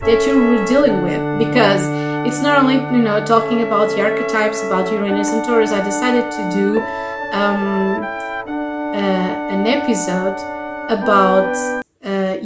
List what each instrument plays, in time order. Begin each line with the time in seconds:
0.00 tuba A3, trombone C#4, horn A4, trumpet E5
0.82 tuba D3, trombone D4, trumpet F#5
3.35 tuba A3, trombone C#4, trumpet E5
5.07 tuba D4, trombone D4, trumpet F#5
6.73 tuba C#4, trombone E4, trumpet A5
7.18 trombone D4
7.62 trombone E4
8.01 trumpet G5
8.45 tuba D4, trombone D4, trumpet F#5
10.10 tuba C#4
11.00 tuba B3, horn B4, trumpet G5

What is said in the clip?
that you're dealing with. Because it's not only you know talking about the archetypes about uranus and taurus i decided to do um, uh, an episode about uh,